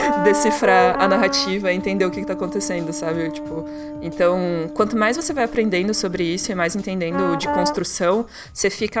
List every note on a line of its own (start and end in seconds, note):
0.00 0.60 D4
0.60 0.91 B3
0.93 1.55 C#4
1.55 7.10 D4
7.10 7.41 C#4
7.45 7.75 D4